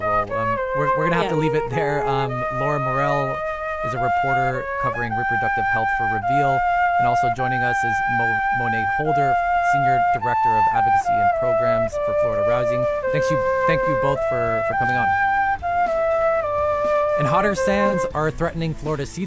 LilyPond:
\new Staff \with { instrumentName = "flute" } { \time 4/4 \tempo 4 = 106 dis''8 cis''8 c''4 ais'4 gis'4 | dis''2. f''4 | cis''8. gis''16 g''2 f''4~ | f''4 g''2. |
f''2 a''4 g''8 f''8 | e''4 d''2 c''4~ | c''4 e''4 g''4. f''8 | e''4 d''2 c''4 | }